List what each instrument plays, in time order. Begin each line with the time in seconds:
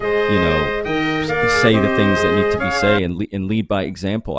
0.00 tuba G#3, viola G#4, oboe C5, trumpet D#5
0.83 tuba D#3, viola A#4, oboe D#5, trumpet G5
1.26 tuba A#3, oboe D5, trumpet F5
1.51 viola G#4
1.71 tuba C4, viola G4, oboe C5, trumpet D#5
2.15 tuba G#3, viola G#4
2.58 tuba C#4, oboe C#5, trumpet F5
2.81 oboe C5